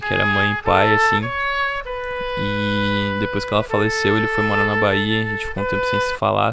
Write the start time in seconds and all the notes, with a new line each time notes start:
0.01 G#4
0.64 A4
1.21 C#5
1.85 B4
3.69 A4
5.57 B4